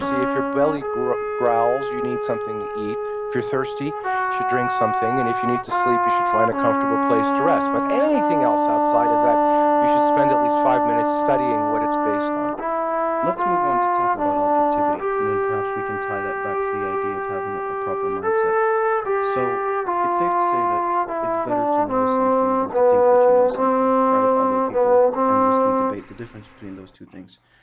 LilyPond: \new Staff \with { instrumentName = "trombone" } { \time 4/4 \tempo 4 = 74 cis'4 gis'2.~ | gis'4 fis'2 f'4 | cis'2 d'2~ | d'2.~ d'8 e'8~ |
e'8 f'4 d'4 g'4.~ | g'2~ g'8 a'4 g'8~ | g'8 f'4. e'8 d'8 c'4 | b4 c'4. b8 c'4 | }